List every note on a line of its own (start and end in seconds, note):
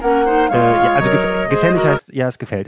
0.00 0.49 A#3
0.00 0.25 C#4
0.00 0.25 A#4
0.00 0.49 F#5
0.25 0.50 D#4
0.25 0.50 C5
0.49 0.99 G#3
0.49 1.01 F4
0.49 1.49 C#5
0.49 0.98 F5
0.98 1.49 F#3
0.98 1.48 A#4
0.98 1.97 D#5
1.48 1.98 G#3
1.48 1.72 G#4
1.48 1.74 C5
1.72 1.97 F#4
1.72 1.99 A#4